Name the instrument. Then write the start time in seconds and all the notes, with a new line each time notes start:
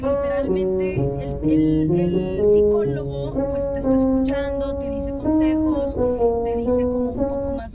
tuba
0.02 C#4
0.46 F#3
0.95 C#3
1.42 D#3
1.88 F3
2.13 F#3
2.37 G#3
2.84 C#3
3.35 C#4
3.83 C4
4.27 C#4
5.24 D#4
5.71 C#4
5.97 B3
6.18 A#3
6.65 B3
7.17 C#4